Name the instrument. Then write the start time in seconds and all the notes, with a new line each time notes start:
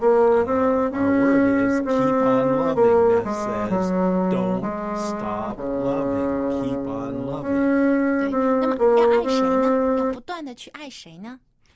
bassoon
0.00 A#3
0.45 C4
0.91 C#4
1.84 C4
2.74 A#3
3.24 G#3
3.69 F#3
4.61 G#3
5.56 C#3
7.40 C#4
8.30 C4
8.78 A#3
9.22 C4